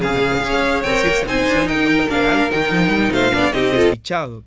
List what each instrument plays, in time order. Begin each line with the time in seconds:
0.00 cello C#3, violin G#4 F5, viola G#4
0.43 cello C#4, violin C#5
0.82 cello C4, viola A#4, violin G5
1.08 cello A#3
1.26 cello C4, viola D#4, violin C5 G#5
1.47 cello D4
1.65 cello D#4, violin A#4 G5
2.08 cello A#3, viola D4, violin F5
2.50 cello D#3, viola D#4, violin G5
2.71 cello F3
2.88 cello G3
3.12 cello A3, violin C5 F5
3.31 cello B3, viola D4, violin D5
3.52 cello C4, viola D#4, violin G4 D#5
3.74 viola F4, violin A4